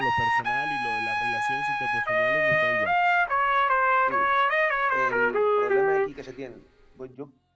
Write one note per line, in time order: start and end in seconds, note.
0.00 0.41 A#5
0.44 2.06 G#5
2.06 2.85 D#5
2.85 3.26 F5
3.29 3.69 C#5
3.69 4.10 C5
4.10 4.50 C#5
4.50 4.70 D#5
4.70 4.90 C#5
4.90 5.10 C5
5.11 5.31 A#4
5.33 5.69 G#4
5.69 6.10 G4